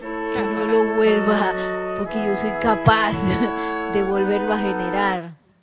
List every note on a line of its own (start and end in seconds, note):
0.00 1.03 A3
0.00 1.03 E4
0.00 2.04 A4
0.00 1.03 C#5
1.03 2.05 F#3
1.03 2.06 F#4
1.03 2.05 D#5
2.04 3.08 E3
2.04 2.61 B3
2.04 3.07 G#4
2.04 3.08 E5
2.62 4.11 E4
3.10 4.10 A3
3.10 4.13 C#5
3.10 5.17 F#5
4.10 5.14 B3
4.10 5.15 D#4
4.10 4.64 B4
4.64 5.16 A4